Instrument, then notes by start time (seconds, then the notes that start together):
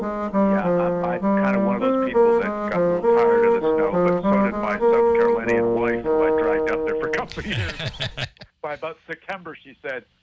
bassoon
0.00 G#3
0.32 G3
0.61 F3
1.20 G3
1.79 C4
2.13 A#3
2.41 G#3
2.73 F3
3.01 A#3
3.60 D#3
3.91 F3
4.22 G3
4.50 G#3
4.79 A#3
5.43 A#2
6.03 D#3